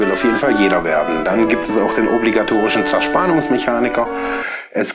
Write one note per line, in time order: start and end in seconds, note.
0.00 0.41 C#4
0.00 0.20 F#4
0.00 0.19 A4
0.00 0.40 E5
0.19 0.41 E4
0.19 0.40 G4
0.40 0.82 D4
0.40 0.83 D4
0.40 0.85 F#4
0.40 0.81 F#5
0.83 1.25 G#3
0.83 1.24 B3
0.83 1.26 B4
0.83 1.43 E5
1.25 1.66 E3
1.25 2.47 E4
1.25 1.45 A4
1.43 1.66 G#4
1.43 1.64 D5
1.67 2.08 A3
1.67 3.81 A4
1.67 2.48 C#5
2.10 2.47 A2
2.47 3.61 D3
2.47 4.02 D4
2.47 4.43 F#5
3.65 4.02 D4
3.81 4.01 B4
4.02 4.43 A#3
4.02 4.43 C#4
4.02 4.43 C#5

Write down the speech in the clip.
will auf jeden Fall jeder werden. Dann gibt es auch den obligatorischen Zerspannungsmechaniker. Es